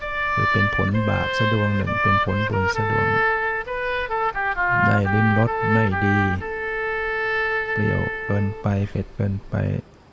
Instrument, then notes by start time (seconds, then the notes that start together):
oboe
0.00 D5
0.93 C5
1.86 D5
2.27 C5
2.52 A#4
2.74 A4
3.66 B4
4.09 A4
4.34 G4
4.55 F4
5.04 G4
5.46 A4
5.91 G4
6.40 A4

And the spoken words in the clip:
คือเป็นผลบาปสะดวงหนึ่ง เป็นผลบุญสะดวงหนึ่งได้ลิมรสไม่ดีเปรี้ยวเกินไปเผ็ดเกินไป